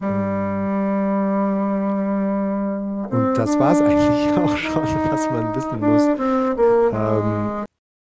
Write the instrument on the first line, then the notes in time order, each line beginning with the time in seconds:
bassoon
0.00 G3
3.09 C4
3.44 D4
4.62 D#4
5.80 D4
6.17 C4
6.56 A#3
6.91 G#3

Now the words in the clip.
Ähm, und das war es eigentlich auch schon, was man wissen muss. Ähm,